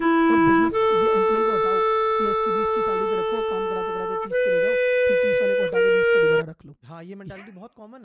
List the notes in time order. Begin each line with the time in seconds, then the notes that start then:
0.00 E4
0.71 A4
4.30 B4
5.72 A#4